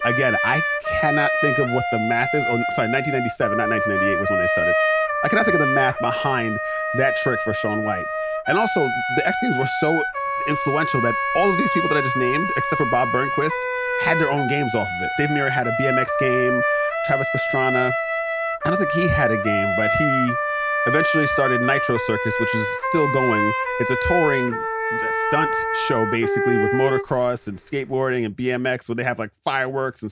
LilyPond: \new Staff \with { instrumentName = "trumpet" } { \time 4/4 \tempo 4 = 71 d''4 dis''4 f''2 | d''4 dis''4 d''4 dis''4~ | dis''2 fis''2 | cis''1 |
b'4 fis''4. e''8 d''4 | e''2 d''4 e''4 | d''2 b'4 c''4 | b'4 a'2 g'4 | }